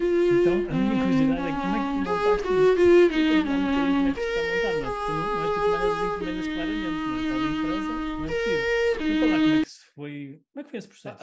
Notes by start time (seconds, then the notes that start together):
0.00 F4
0.69 C4
1.36 C#4
2.05 G#4
2.44 F#4
2.76 F4
3.09 D#4
3.44 C#4
4.16 A#4
4.83 G#4
6.20 D#4
8.28 A#4
8.99 D#4